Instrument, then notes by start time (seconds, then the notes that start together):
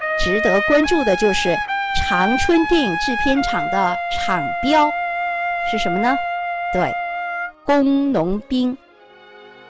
trumpet
0.00 D#5
0.83 G#5
1.67 G5
2.52 G#5
3.36 F5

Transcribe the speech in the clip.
值得关注的就是长春电影制片厂的厂标是什么呢？对，工农兵。